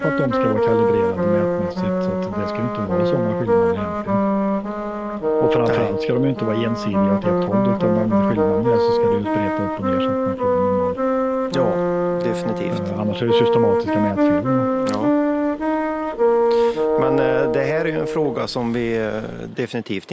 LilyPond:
\new Staff \with { instrumentName = "bassoon" } { \time 4/4 \tempo 4 = 104 cis'8 c'8 ais4 f4 fis4 | gis4 f4 ais8 gis8 g4 | gis4 dis2 gis4 | g8 f8 g8 f8 g8 dis8 ais4 |
dis'4 c'4 b4 c'4 | f2. ais4 | dis'8 d'8 c'4 d'4 dis'4 | ais4 dis2. | }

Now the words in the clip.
på att de ska vara kalibrerade mätmässigt så att det ska ju inte vara sådana skillnader egentligen. Och Nej. framförallt ska de ju inte vara ensidiga åt ett håll utan när skillnaden är så ska det ju spreta upp och ner så att man får en normal. Ja, definitivt. Eh, annars är det systematiska mätfel. Då. Ja. Men eh, det här är ju en fråga som vi eh, definitivt